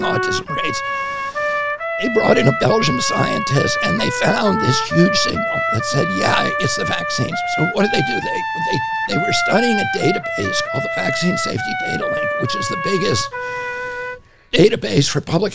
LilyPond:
\new Staff \with { instrumentName = "trumpet" } { \time 4/4 \tempo 4 = 135 fis'4 cis''2 d''4 | e''2 cis''2 | d''4 b'4 a'4 d''4 | e''4 d''2.~ |
d''8 f''4 g''4 a''4.~ | a''8 f''4 g''4 f''8 e''8 d''8 | e''2 fis''4 d''4 | cis''2 b'2 | }